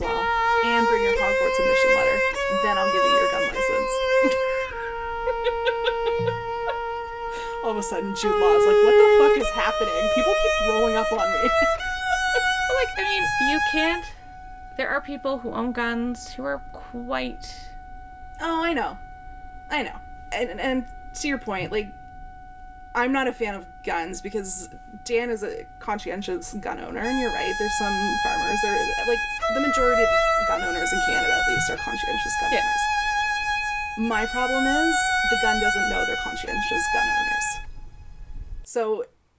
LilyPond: \new Staff \with { instrumentName = "violin" } { \time 4/4 \tempo 4 = 51 ais'4 c''4 cis''4 c''4 | ais'2. gis'4 | dis''4. e''8 fis''4 gis''4 | fis''1~ |
fis''1~ | fis''2. gis''4~ | gis''4 e''4 fis''4 gis''4~ | gis''4 fis''2 gis''4 | }